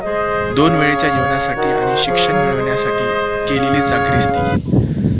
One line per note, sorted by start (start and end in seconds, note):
0.00 0.54 G#3
0.00 1.54 G#4
0.00 0.55 C5
0.00 0.50 D#5
0.54 1.55 C#3
0.54 1.80 C#5
0.54 1.55 F5
1.55 2.05 D#3
1.55 2.05 F#4
1.55 2.03 F#5
1.80 2.05 C5
2.03 2.31 F3
2.03 4.57 G#4
2.03 2.56 C#5
2.03 2.54 F5
2.31 2.56 F#3
2.54 3.55 G#3
2.54 3.57 C5
2.54 3.55 D#5
3.55 4.05 C#4
3.55 4.33 C#5
3.55 4.55 F5
4.05 4.56 C#3
4.34 4.57 B4